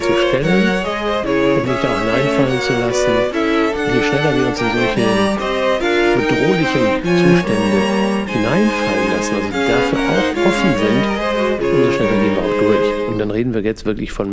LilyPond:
<<
  \new Staff \with { instrumentName = "violin" } { \time 4/4 \tempo 4 = 145 cis''4 fis''4 dis''4 cis''4 | e''2 fis''4 d''4 | e''4 fis''2 g''4 | ais''4 dis''4 f''4 g''4~ |
g''4 gis''4 ais''2 | gis''2. f''4 | fis''4 f''4 dis''2 | cis''2 c''2 | }
  \new Staff \with { instrumentName = "violin" } { \time 4/4 ais'8 c''8 cis''4. c''8 gis'4 | cis''2. b'4 | a'2. ais'8 c''8 | d''4 c''4 ais'2 |
c''4 cis''2. | c''2. gis'4 | ais'8 c''8 cis''4.~ cis''16 ais'16 c''4 | gis'4 ais'4 gis'2 | }
  \new Staff \with { instrumentName = "viola" } { \time 4/4 f'4 ais'4 gis'4 e'4 | gis'4 cis'4 fis'2 | e'4 d'2. | g'2 f'4 dis'4~ |
dis'4 f'4 ais2 | dis'2. cis'4~ | cis'8 dis'8 f'8 cis'8 ais'4 gis'8 fis'8 | f'4 dis'2. | }
  \new Staff \with { instrumentName = "cello" } { \time 4/4 ais4 fis4 gis4 cis4 | cis'4 a4 ais4 b4 | cis'4 d'2 ais8 a8 | g4 c'4 d'4 dis'4 |
c'4 f4 g2 | gis2. cis'8 b8 | ais4 gis4 g4 gis4 | cis4 g4 gis2 | }
>>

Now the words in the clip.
zu stellen und mich da auch hineinfallen zu lassen. Und je schneller wir uns in solche bedrohlichen Zustände hineinfallen lassen, also dafür auch offen sind, umso schneller gehen wir auch durch. Und dann reden wir jetzt wirklich von